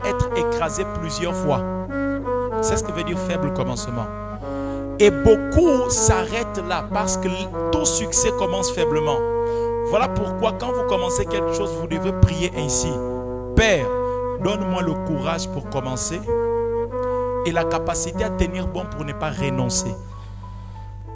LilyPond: \new Staff \with { instrumentName = "bassoon" } { \time 4/4 \tempo 4 = 96 b8 ais8 gis4 fis4 cis'8 b8 | a8 gis8 fis4 gis4 cis4 | cis'4 b8 a8 gis4 fis4 | e4 b4 ais2 |
fis4 b4 e4 fis4 | b,2 b4 fis4~ | fis4 gis4 ais4 b4 | e4 fis4 gis4 fis4 | }